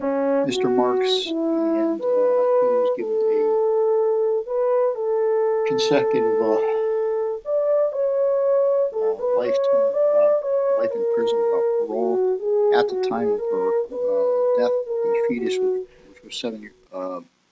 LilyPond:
\new Staff \with { instrumentName = "horn" } { \time 4/4 \tempo 4 = 121 cis'4 fis'4. e'4. | b'2 a'2~ | a'4 b'4 a'2~ | a'2. d''4 |
cis''2 a'8 b'8 cis''4 | d''4 cis''4 ais'2 | fis'4 gis'4 fis'8 gis'8 ais'4 | b'2 ais'4 fis'4 | }